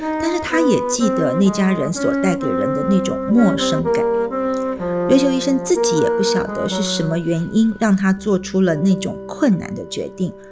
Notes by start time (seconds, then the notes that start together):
0.00 D#4
0.49 B3
0.98 C4
1.43 G#3
1.94 C#4
2.39 C4
3.35 C#4
3.57 C4
3.83 A#3
4.29 C4
4.78 F3
5.74 A#3
6.45 G#3
6.69 F#3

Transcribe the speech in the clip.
但是他也记得那家人所带给人的那种陌生感。瑞秋医生自己也不晓得是什么原因让他做出了那种困难的决定，